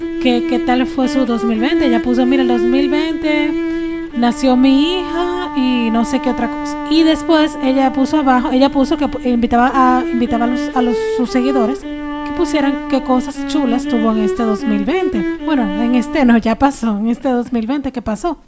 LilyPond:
\new Staff \with { instrumentName = "viola" } { \time 4/4 \tempo 4 = 117 e'2 d'8 g'8 e'4 | f'2 e'2 | d'1~ | d'1~ |
d'2. e'4 | d'4 a'4 g'4 d'4~ | d'2 cis'4 d'8 fis'8 | g'8 cis'8 fis'8 e'8 d'2 | }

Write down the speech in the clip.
qué tal fue su 2020. Ella puso, mira, el 2020 nació mi hija y no sé qué otra cosa. Y después ella puso abajo, ella puso que invitaba a, invitaba a, los, a los, sus seguidores que pusieran qué cosas chulas tuvo en este 2020. Bueno, en este no, ya pasó, en este 2020 ¿qué pasó.